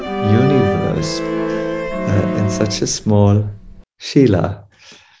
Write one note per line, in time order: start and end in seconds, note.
0.00 0.94 B3
0.00 0.94 G4
0.00 0.92 D5
0.07 0.98 G3
0.94 1.87 E3
0.94 1.90 A3
0.94 1.87 E4
0.94 2.79 C5
1.87 2.83 F#3
1.87 2.79 A3
1.87 2.84 D#4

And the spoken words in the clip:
universe uh, in such a small Shila.